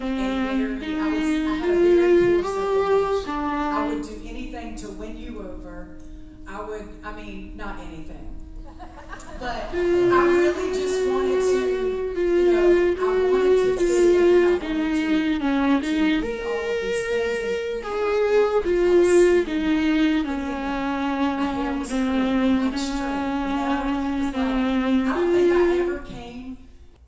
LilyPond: \new Staff \with { instrumentName = "viola" } { \time 4/4 \tempo 4 = 74 c'4 dis'4 f'4 g'4 | d'4 dis'2.~ | dis'1 | f'4 fis'2 f'4 |
fis'4 f'4 dis'4 cis'8 dis'8 | ais'2 gis'4 f'4 | dis'4 cis'2 c'4 | cis'2 c'4 f'4 | }